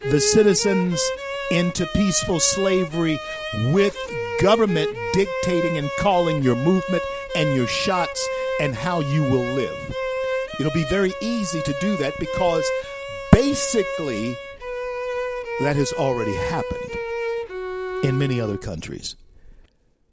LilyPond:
\new Staff \with { instrumentName = "violin" } { \time 4/4 \tempo 4 = 103 gis'4 ais'8 c''8 cis''4 dis''4 | cis''4 dis''4. cis''16 c''16 ais'4 | gis'8 ais'8 c''4 cis''8 c''8 cis''4~ | cis''8 c''8 cis''4 c''4 cis''4~ |
cis''4 c''4 dis''4 cis''4~ | cis''4 c''4 cis''2~ | cis''4 b'4. ais'8 b'4~ | b'4 ais'4 fis'2 | }